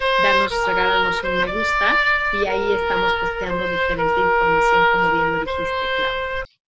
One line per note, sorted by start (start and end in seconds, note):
0.00 0.49 C5
0.50 1.23 A#4
1.23 1.46 C5
1.46 2.45 D5
2.47 3.46 A#4
3.48 3.97 C5
3.97 5.46 A#4
5.46 6.45 C5